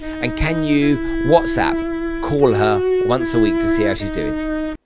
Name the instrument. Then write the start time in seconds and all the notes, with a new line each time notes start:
viola
0.00 D#4
0.80 E4
2.39 F#4
3.18 E4
3.99 D#4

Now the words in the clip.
And can you WhatsApp call her once a week to see how she's doing?